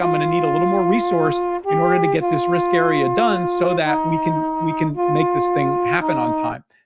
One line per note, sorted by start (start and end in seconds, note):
0.00 1.61 F4
1.63 2.16 G4
2.16 3.80 F4
3.82 4.91 D#4
4.92 5.98 F4
5.98 6.52 D#4